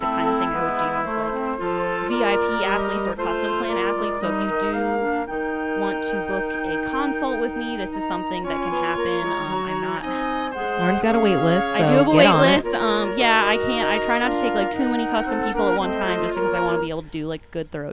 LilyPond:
<<
  \new Staff \with { instrumentName = "flute" } { \time 4/4 \tempo 4 = 114 a'4 b'4 c''2 | d''4 dis''4 c''4 d''4 | dis''4 f''4 g''2~ | g''2. ais''4 |
gis''4 ais''2 gis''4 | fis''4 f''2 dis''4 | cis''4 dis''2 f''4 | fis''2 dis''4 cis''4 | }
  \new Staff \with { instrumentName = "oboe" } { \time 4/4 e'2. a'4 | ais'2 c''4 ais'4~ | ais'1~ | ais'1 |
cis''2. dis''4 | c''4 cis''2 c''4 | ais'1~ | ais'4 a'8 ais'8 c''4 ais'4 | }
  \new Staff \with { instrumentName = "clarinet" } { \time 4/4 c'4 b4 a8 c'8 f'4~ | f'4 g'4 f'2 | dis'4. d'8 dis'2~ | dis'1 |
f'2 fis'4 dis'4 | gis'2.~ gis'8 fis'8 | f'4 fis'2 f'4 | dis'4. d'8 c'8 f'4. | }
  \new Staff \with { instrumentName = "bassoon" } { \time 4/4 a4 gis4 a4 f4 | ais4 g4 a4 ais8 gis8 | g8 dis8 ais4 dis2~ | dis2. dis'4 |
cis'8 b8 ais8 gis8 fis4 c'4 | gis4 cis'2 gis4 | ais4 dis4 dis'4 d'4 | dis'4 c'8 ais8 a4 ais4 | }
>>